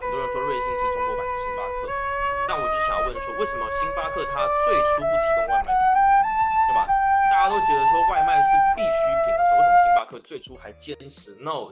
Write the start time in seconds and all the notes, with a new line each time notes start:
0.00 B4
1.87 C#5
2.47 D#5
3.13 C#5
4.37 D5
5.00 E5
5.47 G5
5.66 F#5
5.94 G5
6.22 A5
6.87 G5
7.49 A5
8.14 G5
8.77 E5
9.37 F5